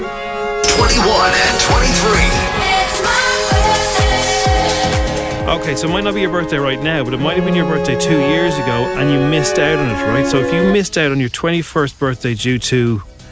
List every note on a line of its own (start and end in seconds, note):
0.00 0.90 G#3
0.00 0.92 G#4
0.00 2.69 C#5
0.00 0.92 F5
0.91 1.80 F#3
0.91 1.80 A#4
0.91 1.78 F#5
1.78 2.24 F3
1.78 4.49 G#4
1.78 2.68 G#5
2.24 2.69 F#3
2.70 7.18 G#3
2.70 7.19 C5
2.70 4.50 D#5
4.50 7.18 D#4
4.50 8.06 G#5
7.18 8.07 F3
7.18 8.52 G#4
7.18 8.97 C#5
8.06 8.97 F#3
8.06 8.96 A5
8.52 9.86 F#4
8.97 9.41 B3
8.97 9.87 D5
8.97 10.75 G#5
9.41 9.85 G#3
9.86 10.75 C#4
9.86 10.75 F4
9.86 10.30 C#5
10.30 10.75 B4